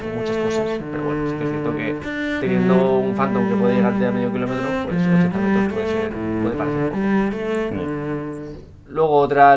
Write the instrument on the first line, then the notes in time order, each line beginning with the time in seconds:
cello
0.00 A3
0.80 D3
2.03 D4
2.45 F#3
2.85 G3
4.46 C4
4.90 F3
5.31 G3
5.70 A3
6.13 A2
6.52 D3
6.92 G3
7.31 A3
7.72 D3